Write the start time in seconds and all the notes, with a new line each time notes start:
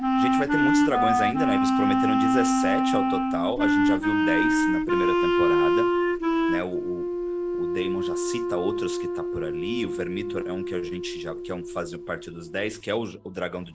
0.00 C4
0.47 D4
0.89 B3
1.32 C4
3.57 D4
3.99 D#4
4.86 F4
6.19 E4
6.61 F4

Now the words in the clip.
A gente vai ter muitos dragões ainda, né? Eles prometeram 17 ao total, a gente já viu 10 na primeira temporada, né? O, o, o já cita outros que tá por ali, o Vermitor é um que a gente já que é um faz parte dos 10, que é o, o dragão do